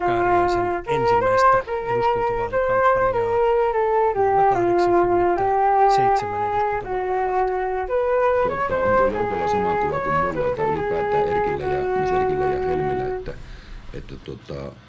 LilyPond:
\new Staff \with { instrumentName = "flute" } { \time 4/4 \tempo 4 = 145 f'2 ais'4 c''4 | ais'2 c''4. ais'8~ | ais'4 a'4 g'4 f'4~ | f'4 g'2 gis'4~ |
gis'8 fis'2~ fis'8 b'4~ | b'8 cis''8 c''4 gis'2 | cis''4 b'8 a'8 gis'2 | fis'1 | }